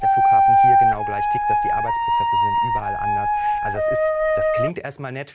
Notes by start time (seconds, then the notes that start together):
0.00 G5
0.97 G#5
1.85 A#5
2.81 G#5
3.75 D#5